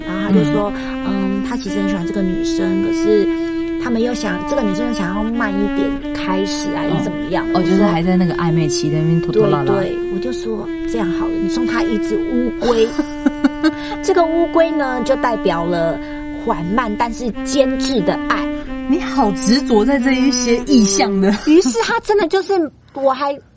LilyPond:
\new Staff \with { instrumentName = "viola" } { \time 4/4 \tempo 4 = 90 dis'8 d'8 c'4. d'8 e'4~ | e'2 d'2 | cis'4 d'2 e'4 | f'1 |
e'2. d'4~ | d'1~ | d'2 c'4 d'4 | c'2 b4 g4 | }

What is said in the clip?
然后他就说，嗯他其实很喜欢这个女生，可是他们又想这个女生又想要慢一点开始，还是怎么样的？哦，就是还在那个暧昧期，在那边拖拖对拉拉。对，我就说这样好了，你送他一只乌龟，这个乌龟呢就代表了缓慢但是坚持的爱。你好执着在这一些意象的，于是他真的就是，我还